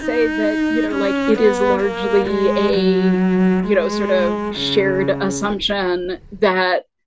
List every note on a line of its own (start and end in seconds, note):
0.00 0.91 D#4
0.91 1.35 C#4
1.35 1.80 B3
1.80 2.25 A#3
2.27 2.73 G#3
2.74 3.63 F#3
3.63 4.54 G#3
4.55 5.46 C#3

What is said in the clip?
say that you know like it is largely a you know sort of shared assumption that